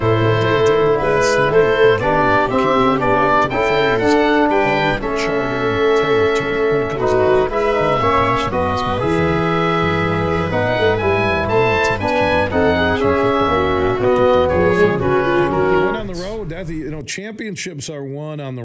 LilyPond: <<
  \new Staff \with { instrumentName = "oboe" } { \time 4/4 \tempo 4 = 120 c''2 b'4 c''4 | d''4 e''4 d''4 g''4 | fis''4 g''4 e''2~ | e''2 b'4 e''4~ |
e''4 dis''4 e''2~ | e''4 fis''4 gis''4 a''4 | gis''4 fis''4 e''2 | dis''4 cis''4 b'4 ais'4 | }
  \new Staff \with { instrumentName = "viola" } { \time 4/4 a'2 b'4 a'4 | g'2. a'4~ | a'4 b'4 a'2~ | a'2 fis'4 b'4 |
cis''4 b'2.~ | b'2. c''4 | b'4 a'8 gis'4. fis'4~ | fis'4 gis'4 fis'8 f'8 fis'4 | }
  \new Staff \with { instrumentName = "trombone" } { \time 4/4 e'1 | d'4 c'4 d'4 e'4 | d'2 cis'2~ | cis'2 dis'4 e'8 dis'8 |
cis'4 fis'4 gis'2~ | gis'4 dis'4 e'2 | d'4 dis'4 cis'2 | b4. gis8 cis'2 | }
  \new Staff \with { instrumentName = "tuba" } { \time 4/4 a,4 a4 gis4 a4 | b4 c'4 b4 cis'4 | d'4 g4 a2~ | a2. gis4 |
ais4 b4 e2~ | e4 b8 a8 g4 a4 | b4 c'4 cis'4 ais4 | b4 f4 cis4 fis4 | }
>>